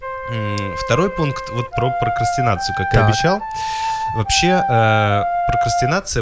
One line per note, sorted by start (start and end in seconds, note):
0.01 1.70 C5
1.71 2.54 F5
2.54 3.38 G5
3.38 4.23 A5
4.24 5.08 G5
5.08 5.91 F5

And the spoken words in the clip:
Второй пункт вот про прокрастинацию, как Так. я обещал. Вообще прокрастинация,